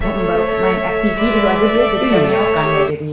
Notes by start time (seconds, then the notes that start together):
0.00 A3 A4 C#5 E5
1.15 G#3 B4 D5
1.75 A3 A4
2.29 C#5
2.61 G4